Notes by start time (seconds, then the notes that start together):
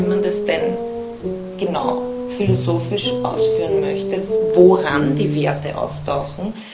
0.00 G#3
0.58 A#3
1.22 F#3
1.81 B3
2.45 B2
3.03 B3
3.35 A3
3.68 G3
4.27 A3
4.90 D3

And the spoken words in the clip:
man das denn genau philosophisch ausführen möchte, woran die Werte auftauchen,